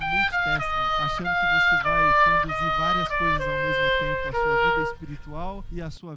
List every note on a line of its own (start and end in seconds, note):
0.00 0.31 G5
0.31 0.58 F5
0.58 1.20 D#5
1.24 1.84 F5
1.84 2.46 D5
2.48 3.10 D#5
3.10 3.39 D5
3.39 4.32 C5
4.32 4.94 A#4